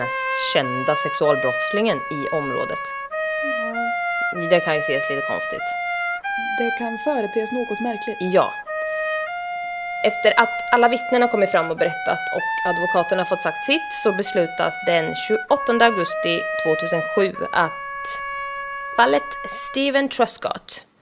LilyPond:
\new Staff \with { instrumentName = "trumpet" } { \time 4/4 \tempo 4 = 97 c''4 cis''4 dis''4 cis''4~ | cis''4 dis''4 f''4 dis''4~ | dis''4 f''4 g''4 gis''4~ | gis''2 dis''4 f''4~ |
f''2. fis''4 | a''4 gis''2 fis''4~ | fis''4 cis''4 dis''2 | cis''1 | }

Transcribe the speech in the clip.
här kända sexualbrottslingen i området. Ja, Det kan ju ses lite konstigt. det kan företes något märkligt. Ja. Efter att alla vittnen har kommit fram och berättat och advokaterna fått sagt sitt så beslutas den 28 augusti 2007 att fallet Steven Truscott